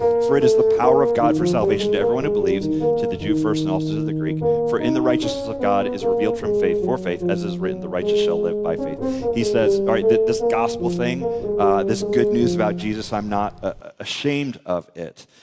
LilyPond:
\new Staff \with { instrumentName = "tuba" } { \time 4/4 \tempo 4 = 150 ais4 a4 ais4 dis8 f8 | g8 gis8 ais8 gis8 g8 dis8 ais4 | dis2. ais4 | dis'4 cis'4 b4 ais4 |
gis4 fis4 f4 fis4 | gis2 cis'8 c'8 ais8 gis8 | g4 a4 ais4 f4 | ais8 gis8 g4 gis4 f4 | }